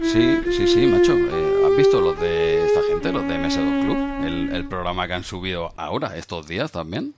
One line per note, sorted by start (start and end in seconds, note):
0.00 0.43 E4
0.44 1.30 F4
1.30 2.15 G4
2.16 3.01 G#4
3.01 4.72 C#4